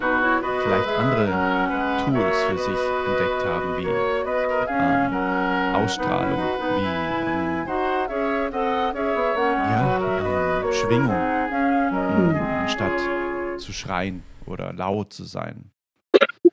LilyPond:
<<
  \new Staff \with { instrumentName = "flute" } { \time 4/4 \tempo 4 = 141 b'8 cis''8 dis''4 e''4 fis''4~ | fis''4 e''4 dis''2~ | dis''4 cis''4 dis''4 f''4 | fis''1 |
gis''2 fis''4 e''4 | fis''4 e''4 fis''4. e''8 | dis''4 cis''4 fis''4 f''4 | dis''2 cis''2 | }
  \new Staff \with { instrumentName = "oboe" } { \time 4/4 fis'4 b'2 ais'4 | b'4 cis''4 b'2~ | b'4 cis''4 b'8 ais'8 gis'4 | ais'2 b'2~ |
b'2 c''4 cis''4 | dis''4 cis''2 b'8 ais'8 | b'4 cis''8 ais'8 gis'2 | ais'4 gis'2. | }
  \new Staff \with { instrumentName = "clarinet" } { \time 4/4 dis'8 e'8 fis'4 gis'4 cis'4~ | cis'4 fis'2.~ | fis'2. cis'4~ | cis'2 dis'8 e'8 fis'8 dis'8 |
e'2 fis'4 gis'4 | a'4 gis'4 cis'4 fis'4~ | fis'4. e'8 dis'4 cis'4~ | cis'4 c'4 f'2 | }
  \new Staff \with { instrumentName = "bassoon" } { \time 4/4 b,4 b8 ais8 gis4 fis4 | gis4 ais4 b2~ | b4 ais4 b4 cis'4 | fis2 b8 cis'8 dis'8 b8 |
e'2 dis'4 cis'4 | c'4 cis'8 b8 ais8 gis8 fis4 | b4 ais4 c'4 cis'4 | fis4 gis4 cis2 | }
>>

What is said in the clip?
vielleicht andere Tools für sich entdeckt haben, wie ähm, Ausstrahlung, wie ähm, ja, ähm, Schwingung, hm, mhm. anstatt zu schreien oder laut zu sein.